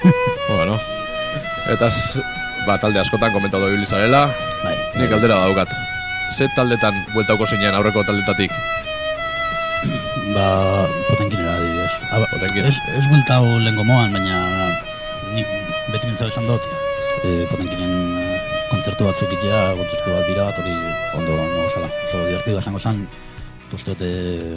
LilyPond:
\new Staff \with { instrumentName = "violin" } { \time 4/4 \tempo 4 = 85 b'8 cis''8 dis''4 e''4 fis''4 | gis''4 fis''8 e''8 dis''4 e''4 | fis''4 gis''4 fis''8 e''8 fis''4 | e''8 dis''8 e''4 dis''4 cis''4 |
e''4 fis''4 gis''4 fis''4 | e''4 dis''2 cis''4~ | cis''4 dis''2 cis''4 | d''4 e''4 cis''4 d''4 | }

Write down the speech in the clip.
Bueno, eta z, ba, talde askotan komentatu ibili zarela, bai, nik aldera badaukat. Ze taldetan bueltauko zinen aurreko taldetatik? Ba, potenkin era, adibidez. Ah, ba, Potenkin. Ez, ez buelta hau lehen gomoan, baina nik beti mintzau esan dut, e, potenkinen kontzertu batzuk itea, kontzertu bat bira bat, hori ondo ondo gozala. Oso divertido esango zan, uste dut e,